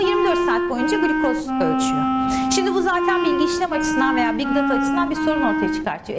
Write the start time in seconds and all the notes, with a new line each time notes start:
0.00 F4
0.73 D#4
1.43 C4
2.90 F4
3.68 D#4
4.39 C#4
5.11 D#4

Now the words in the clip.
24 saat boyunca glikoz ölçüyor. Şimdi bu zaten bilgi işlem açısından veya big data açısından bir sorun ortaya çıkartıyor.